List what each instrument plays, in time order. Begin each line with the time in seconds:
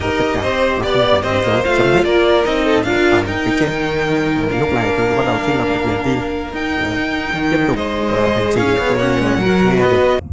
0.00 cello D#4, viola G4, violin A#4 D#5
0.41 cello C4, violin C5
0.82 cello B3, violin D5
1.21 cello C4, violin C5 D#5
1.43 cello A#3
1.64 cello A3, viola F4, violin F5
2.04 cello A#3, violin A#4 D5
2.44 cello C4, viola D#4, violin D#5
2.64 violin A4
2.83 cello D4, viola F4, violin A#4 F5
3.24 viola D#4, cello D#4, violin G5
3.67 cello D#3
4.47 cello A#3, viola D4, violin F5
6.52 cello D#4, viola D#4, violin G5
7.33 cello D#3
7.75 cello G#3, violin C5 D#5
8.17 viola G#4
8.55 cello C#4, violin C#5 F5
8.78 cello B3
8.96 cello A#3, viola C#4, violin F#5
9.19 cello G#3
9.37 cello F#3, viola F#4, violin A#4
9.76 cello B3, violin B4 D#5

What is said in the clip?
là tất cả, nó không phải là dấu chấm hết ờ, ở một cái chết. Lúc này tôi bắt đầu thiết lập được niềm tin tiếp tục uh, hành trình. Tôi uh, nghe được